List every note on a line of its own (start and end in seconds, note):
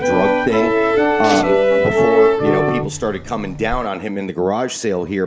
0.00 0.47 B3
0.00 0.47 B4
0.00 0.49 G5
0.06 0.48 D4
0.47 0.94 C#4
0.47 0.95 E4
0.47 1.42 A4
0.47 0.97 E5
0.95 1.66 D4
0.95 1.44 D4
0.95 1.43 F#5
1.42 1.89 G3
1.42 1.90 B4
1.42 2.37 E5
1.66 1.78 C#4
1.79 1.90 B3
1.89 2.36 A3
1.89 2.39 C#4
1.89 2.84 A4
2.39 2.87 D3
2.39 2.87 F#4
2.39 2.86 D5